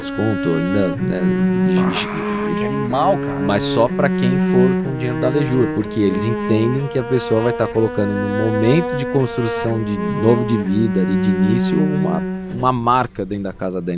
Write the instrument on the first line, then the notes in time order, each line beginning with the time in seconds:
cello
0.00 C#4
0.98 F#3
1.93 G#3
2.89 C#3
3.89 F#3
4.83 D#3
5.82 G#3
6.79 A#3
7.75 B3
9.19 A#3
9.68 G#3
10.65 F#3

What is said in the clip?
desconto, ainda, né? Ah, Que animal, cara. Mas só para quem for com dinheiro da Lejur, porque eles entendem que a pessoa vai estar colocando no momento de construção de novo de vida, ali de início, uma, uma marca dentro da casa dela.